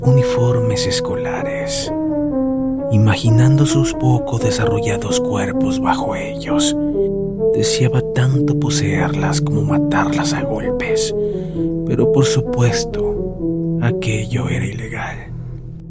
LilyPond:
\new Staff \with { instrumentName = "tuba" } { \time 4/4 \tempo 4 = 130 b2. cis'4 | dis'8 d'8 c'4 cis'4 dis'4 | e'8 dis'8 cis'8 b8 ais4 b4 | c'4 cis'4 d'4 g4 |
a2 d2~ | d4 d'4. cis'8 b8 a8 | gis8 fis8 e4 a4 b8 ais8 | gis8 fis8 e4 fis4 b,4 | }